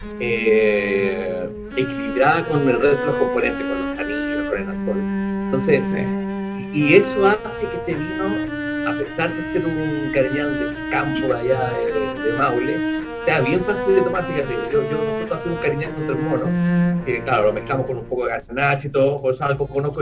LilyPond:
\new Staff \with { instrumentName = "cello" } { \time 4/4 \tempo 4 = 106 gis2. cis'4 | ais4 b4 cis'4 d'4 | g1 | c'4 ais4 dis'4 d'4 |
dis'2 d'4 dis'4 | ais4 c'8 d'8 dis'4 ais4 | b4 c'8 ais8 a4 ais4 | dis4 f4 ais,2 | }